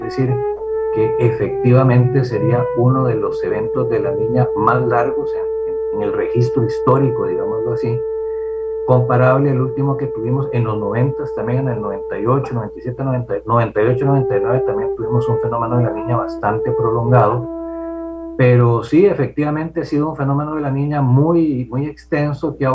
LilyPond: \new Staff \with { instrumentName = "horn" } { \time 4/4 \tempo 4 = 104 fis'8 gis'8 a'4. g'8 fis'4 | b'4 a'2.~ | a'1~ | a'1~ |
a'1~ | a'1 | g'2 a'4 e'4~ | e'8 a'4 gis'8 e'2 | }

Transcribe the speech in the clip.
decir, que efectivamente sería uno de los eventos de la niña más largos en, el registro histórico, digámoslo así, comparable al último que tuvimos en los 90, también en el 98, 97, 98, 99, también tuvimos un fenómeno de la niña bastante prolongado, pero sí, efectivamente ha sido un fenómeno de la niña muy, muy extenso que ha